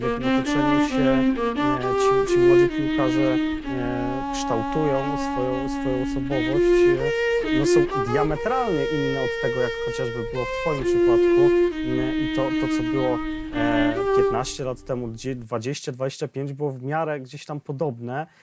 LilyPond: \new Staff \with { instrumentName = "viola" } { \time 4/4 \tempo 4 = 133 ais8 c'8 d'4 c'4 ais8 d'8 | g'4 f'4 dis'2 | cis'1~ | cis'2 dis'8 f'4 ais'8~ |
ais'8 dis'8 f'8 g'8 gis'8 ais'4.~ | ais'2. c''4 | f'2 dis'2~ | dis'2 d'4 g'4 | }